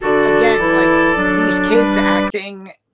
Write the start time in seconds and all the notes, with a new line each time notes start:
0.01 D3 F#4 A4 D5
0.57 E3 E4
1.15 F#3 D4
1.72 G3 B4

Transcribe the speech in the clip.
again, like these kids acting